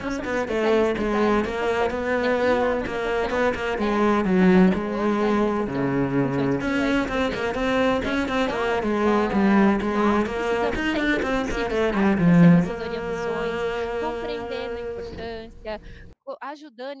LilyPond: \new Staff \with { instrumentName = "cello" } { \time 4/4 \tempo 4 = 127 cis'8 b8 a4 gis4 ais4 | b2 ais4 b8 ais8 | gis4 fis4 gis2 | cis2 cis'4 c'8 ais8 |
c'4 cis'8 c'8 ais8. gis4 g16~ | g8. gis4 ais4 dis'8 d'8 c'16~ | c'16 ais8 a8 g8 f4 ais4~ ais16~ | ais1 | }